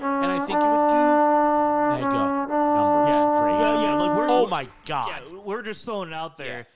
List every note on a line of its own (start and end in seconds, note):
0.00 0.50 C#4
0.51 1.99 D4
1.99 2.48 C#4
2.48 4.46 D4